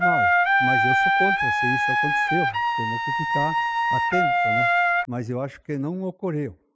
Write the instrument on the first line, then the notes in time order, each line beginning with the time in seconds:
trumpet
0.00 F5
0.45 G5
1.37 G#5
2.28 G5
2.53 A#5
4.11 F5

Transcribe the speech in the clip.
mal. Mas eu sou contra se isso aconteceu, temos que ficar atento, né? Mas eu acho que não ocorreu.